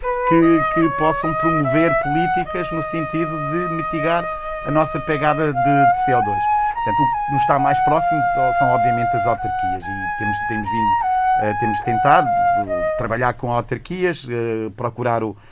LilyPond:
\new Staff \with { instrumentName = "flute" } { \time 4/4 \tempo 4 = 147 b'4 dis''4 cis''4 dis''4 | e''4 fis''4 dis''2~ | dis''1~ | dis''4. f''4 fis''8. gis''8.~ |
gis''8 ais''4 gis''4 fis''4 f''8~ | f''2. fis''4 | gis''2 ais''4 fis''4 | gis''4 fis''4 f''4 dis''4 | }